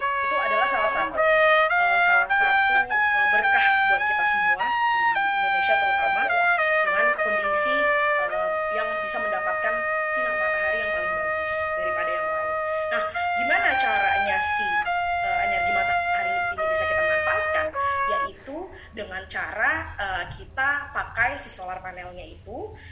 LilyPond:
\new Staff \with { instrumentName = "trumpet" } { \time 4/4 \tempo 4 = 105 cis''2 dis''4 f''4 | g''4 gis''4 g''4 gis''4 | ais''4 g''2 f''8 dis''8 | d''8 dis''8 d''4. dis''4.~ |
dis''1~ | dis''2. f''4 | g''4 gis''4 f''2~ | f''4 dis''2 cis''4 | }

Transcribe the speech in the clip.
Itu adalah salah satu uh, salah satu uh, berkah buat kita semua di Indonesia terutama dengan kondisi uh, yang bisa mendapatkan sinar matahari yang paling bagus daripada yang lain. Nah, gimana caranya si uh, energi matahari ini bisa kita manfaatkan? Yaitu dengan cara uh, kita pakai si solar panelnya itu